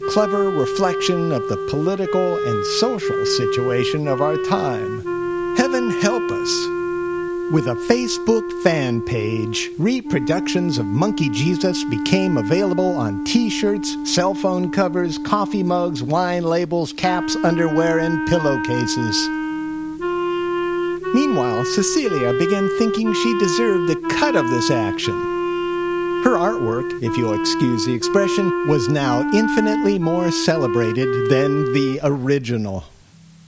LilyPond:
\new Staff \with { instrumentName = "clarinet" } { \time 4/4 \tempo 4 = 60 g'2 gis'4 g'4 | fis'4 f'2.~ | f'2 d'2~ | d'1~ |
d'4 dis'2. | f'4 fis'4 g'4 f'4 | e'4 f'2 e'4 | f'4 d'4 e'8 f'8 g'4 | }